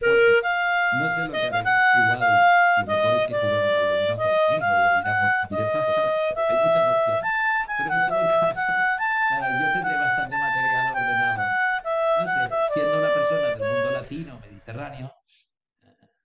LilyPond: \new Staff \with { instrumentName = "clarinet" } { \time 4/4 \tempo 4 = 137 ais'4 f''2 dis''8 f''16 fis''16~ | fis''4 f''4. dis''4 d''8~ | d''4. dis''4 f''4 fis''8~ | fis''8 dis''2 e''4.~ |
e''8 a''4 gis''8 fis''8 e''4 fis''8~ | fis''8 a''4 g''4 fis''4 a''8~ | a''4 g''4 fis''4 e''4 | fis''8 e''8 d''2 cis''4 | }